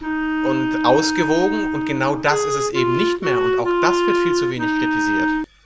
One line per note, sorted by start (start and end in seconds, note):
0.01 2.26 D#4
2.26 2.72 G#4
2.72 3.18 F4
3.19 3.62 F#4
3.62 4.53 F4
4.56 5.44 D#4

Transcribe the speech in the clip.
und ausgewogen und genau das ist es eben nicht mehr und auch das wird viel zu wenig kritisiert.